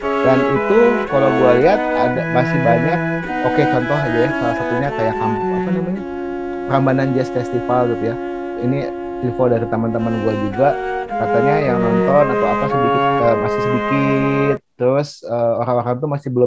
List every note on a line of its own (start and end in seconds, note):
0.00 0.53 C#4
0.00 0.80 G#4
0.00 0.54 C#5
0.00 1.07 E5
0.53 1.07 G#3
0.53 1.05 B4
0.81 1.08 F#4
1.05 1.61 A3
1.05 1.60 E4
1.05 1.59 C#5
1.05 2.15 F#5
1.60 2.14 B3
1.60 2.14 D#4
1.60 4.34 B4
2.14 3.22 E3
2.14 3.23 E4
2.14 3.23 G#5
3.25 3.81 B3
3.25 3.80 D#4
3.25 3.79 F#5
3.79 4.06 E4
3.79 4.84 E4
3.79 4.87 G#5
4.06 4.30 D#4
4.30 4.56 C#4
4.30 12.17 C#5
4.56 4.83 B3
4.84 5.12 A3
4.84 5.92 F#4
4.84 5.66 A5
5.13 5.40 G#3
5.42 5.95 F#3
5.66 10.50 G#5
5.95 9.99 C#4
5.95 10.53 F4
9.99 10.53 C4
10.50 11.08 A#3
10.50 11.07 F#4
10.50 11.04 F#5
11.08 11.64 G#3
11.08 11.63 G#4
11.08 11.59 F5
11.59 12.16 F#3
11.59 12.15 A#4
11.59 12.67 D#5
12.15 12.70 G#3
12.15 14.57 G#4
12.15 12.69 C5
12.68 13.23 C#3
12.68 13.23 C#5
12.68 13.22 F5
13.23 14.57 G#3
13.23 14.57 C5
13.23 14.57 D#5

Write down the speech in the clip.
Dan itu kalau gue lihat ada masih banyak. Oke okay, contoh aja ya salah satunya kayak apa namanya Prambanan Jazz Festival gitu ya. Ini info dari teman-teman gue juga katanya yang nonton atau apa sedikit uh, masih sedikit terus uh, orang-orang tuh masih belum